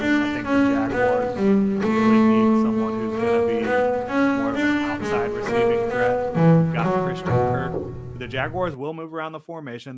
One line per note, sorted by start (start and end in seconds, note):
0.00 0.44 D4
0.44 0.90 C#4
0.92 1.36 B3
1.36 1.81 G3
1.83 3.18 A3
3.18 3.63 A#3
3.65 4.08 B3
4.08 4.53 C#4
4.54 5.00 D4
5.00 5.46 G#3
5.48 5.89 A#3
5.89 6.35 B3
6.35 6.80 E3
6.82 7.28 F#3
7.28 7.74 B2